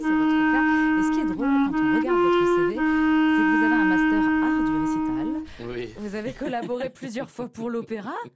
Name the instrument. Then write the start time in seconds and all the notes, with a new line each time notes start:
clarinet
0.00 D#4
1.36 C#4
1.69 D#4
2.05 F4
2.74 D#4